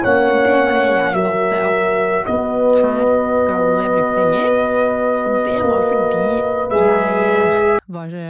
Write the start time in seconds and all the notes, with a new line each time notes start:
0.00 A#3 C#4 C#5 F#5
1.14 F#3 F#4 A#4 E5
2.25 B3 B4 D#5
5.61 A#3
6.69 G#3 G#4 E5